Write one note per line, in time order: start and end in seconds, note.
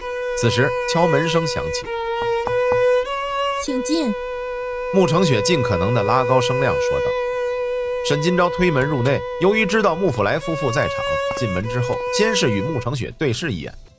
0.00 1.84 B4
1.85 2.45 A#4
2.45 3.05 B4
3.05 3.66 C#5
3.66 10.40 B4
10.40 11.62 C#5
11.63 12.86 B4